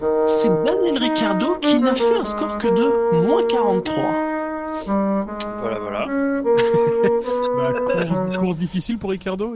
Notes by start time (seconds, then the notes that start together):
0.00 D#3
0.98 D#4
1.61 D4
1.80 C4
1.98 A#3
2.22 G#3
2.62 A#3
3.84 D#4
4.86 G3
5.25 G#3
6.03 C#4
6.43 A#3
7.23 B3
8.08 F#3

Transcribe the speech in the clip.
c'est Daniel Ricciardo qui n'a fait un score que de moins 43. Voilà, voilà. Bah, course, course difficile pour Ricardo.